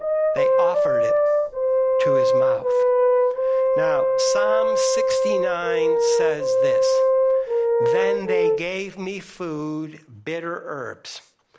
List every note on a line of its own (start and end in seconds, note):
0.00 0.36 D#5
0.36 0.73 C5
0.73 1.48 D5
1.52 2.61 C5
2.61 3.35 B4
3.35 5.60 C5
5.62 6.37 A#4
6.38 7.47 C5
7.47 8.22 A#4
8.25 8.62 A4